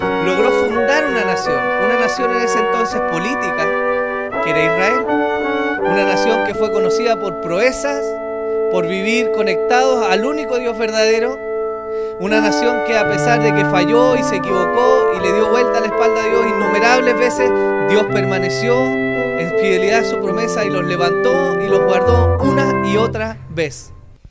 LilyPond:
<<
  \new Staff \with { instrumentName = "trumpet" } { \time 4/4 \tempo 4 = 83 fis''4 cis''4 d''4 cis''4 | d''2 e''4 fis''4 | g''4 e''2.~ | e''1~ |
e''4 fis''2 d''4~ | d''2 c''2 | b'4 e''2. | d''2. c''4 | }
  \new Staff \with { instrumentName = "horn" } { \time 4/4 ais'8 b'8 cis''8 ais'8 b'4 ais'4 | b'2 a'2 | b'4 a'2.~ | a'1~ |
a'1 | gis'8 a'8 b'4 a'2 | g'2. a'4~ | a'4 g'4. f'8 e'4 | }
  \new Staff \with { instrumentName = "trombone" } { \time 4/4 cis'4 fis'2.~ | fis'4 g'4 e'4 d'8 cis'8 | d'4 cis'2.~ | cis'1~ |
cis'4 d'2. | f'4 e'2 d'4~ | d'4 c'2.~ | c'2 b4 g4 | }
  \new Staff \with { instrumentName = "tuba" } { \time 4/4 fis8 gis8 ais8 fis8 b4 fis4 | b2 cis'4 d'4 | g4 a2.~ | a1~ |
a4 d'4 d4 d'8 c'8 | b8 a8 gis4 a8 g8 fis4 | g4 c4 c'8 b8 a8 g8 | f8 d8 g8 f8 g8 f,8 c4 | }
>>